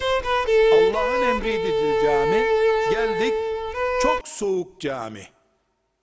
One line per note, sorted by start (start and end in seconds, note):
0.00 0.22 C5
0.23 0.46 B4
0.46 0.92 A4
0.94 1.40 B4
1.42 3.73 A4
3.73 4.20 B4